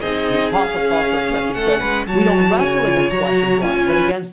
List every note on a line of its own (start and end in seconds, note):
0.00 0.52 C4
0.00 0.53 D#4
0.00 1.55 G#4
0.00 0.52 D#5
0.52 1.55 C#4
0.52 2.08 C#4
0.52 1.53 F5
1.53 1.81 A3
1.53 1.79 A4
1.53 2.05 F#5
1.79 2.06 G#3
1.79 2.05 B4
2.06 2.58 F#3
2.06 2.85 F#4
2.06 3.86 C#5
2.06 2.58 A5
2.58 3.10 C#3
2.58 3.10 G#5
2.85 3.10 F4
3.10 3.61 F#3
3.10 3.61 F#4
3.10 3.61 A#5
3.61 4.11 C#4
3.61 4.11 F4
3.61 4.11 G#5
3.86 4.11 B4